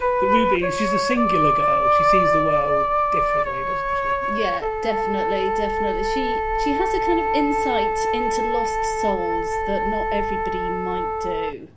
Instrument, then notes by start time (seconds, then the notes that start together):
flute
0.00 B4
0.61 C#5
1.15 D5
3.45 C#5
4.60 A4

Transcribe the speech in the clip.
that Ruby, she's a singular girl. She sees the world differently, doesn't she? Yeah, definitely, definitely. She she has a kind of insight into lost souls that not everybody might do,